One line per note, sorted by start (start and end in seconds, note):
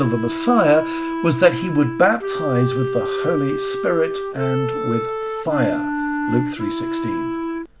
0.00 2.17 E4
2.20 4.36 G4
4.36 5.45 A4
5.46 6.56 D4
6.56 7.65 E4